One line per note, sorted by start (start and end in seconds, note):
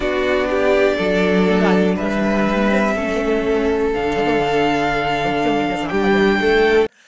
0.00 0.95 B3
0.00 2.95 D4
0.00 0.47 F#4
0.00 1.95 D5
0.50 0.96 G4
0.96 1.97 F#3
0.96 1.94 A4
1.95 2.96 G3
1.95 2.94 B4
1.95 3.93 E5
2.94 3.94 A3
2.94 3.93 C#4
2.94 5.89 A4
3.93 5.91 D3
3.93 6.87 D4
3.93 5.88 F5
5.88 6.39 G3
5.88 6.39 G4
5.88 6.86 G5
6.39 6.87 A3
6.39 6.87 A4